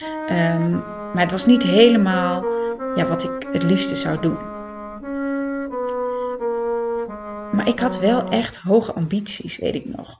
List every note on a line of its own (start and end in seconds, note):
0.01 0.70 D#4
0.71 1.38 G#3
1.38 2.07 C#4
2.09 2.40 C4
2.40 2.75 A#3
2.77 3.42 C4
3.42 4.11 C#4
4.15 5.00 G#3
5.00 5.69 C#4
5.69 6.38 B3
6.38 7.07 A#3
7.07 7.76 G#3
7.76 8.43 F#3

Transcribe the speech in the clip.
Ehm, maar het was niet helemaal ja, wat ik het liefste zou doen. Maar ik had wel echt hoge ambities, weet ik nog.